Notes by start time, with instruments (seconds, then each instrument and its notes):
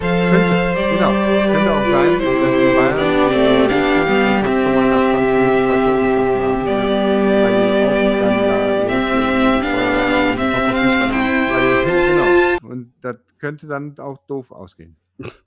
0.00 cello F3, viola A4, violin C5 F5
0.74 cello G3, viola G4, violin D5
1.47 violin B4
1.84 viola F4
2.19 cello C3, viola E4, violin G4 C5
2.97 cello B3, viola D4, violin D5
3.30 cello A3, viola C4
3.68 cello B3, viola D4, violin F5
4.06 cello G3, viola B3
4.44 viola C4, cello C4, violin E5
5.18 cello C3
6.65 cello G3, viola B3, violin D5
8.87 cello C4, viola C4, violin E5
9.61 cello B3, viola D4, violin F5
10.35 cello C4, viola C4, violin E5
10.74 violin F5
11.10 cello E4, violin C5 G5
11.48 viola G4
11.84 cello F4, viola F4, violin A5